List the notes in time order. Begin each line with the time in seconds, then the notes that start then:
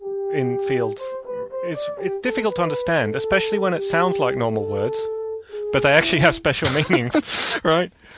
0.00 G4
0.98 C5
1.24 B4
1.50 C5
1.73 D5
1.97 G4
2.24 A4
2.47 B4
2.99 A4
3.73 G4
4.45 A4
5.49 G#4
5.95 E4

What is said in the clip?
in fields is it's difficult to understand, especially when it sounds like normal words, but they actually have special meanings, right?